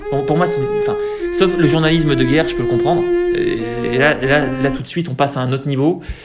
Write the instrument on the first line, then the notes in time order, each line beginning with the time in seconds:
viola
0.00 G#4
1.19 F4
1.79 E4
2.39 F4
3.59 A#3
4.21 C4